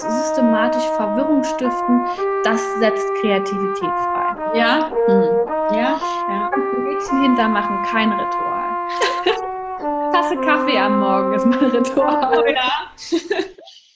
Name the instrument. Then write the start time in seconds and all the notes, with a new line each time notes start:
trombone
0.00 D#4
1.63 F4
2.17 G4
3.81 F4
4.36 D#4
4.91 A#3
5.48 D#4
6.00 F4
6.52 G4
7.08 F4
9.26 F#4
9.81 D4
10.34 C4
11.98 D4
12.26 A#3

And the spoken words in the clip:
systematisch Verwirrung stiften, das setzt Kreativität frei. Ja, hm. Ja, ja. Du kannst ein Mädchen hintermachen, kein Ritual. Tasse Kaffee am Morgen ist mein Ritual. Oh, ja.